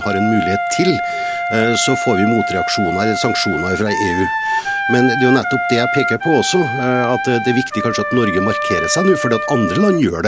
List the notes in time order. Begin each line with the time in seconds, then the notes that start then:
0.00 F5
3.85 A5
4.64 G5
5.42 F5
6.20 G5
7.71 D5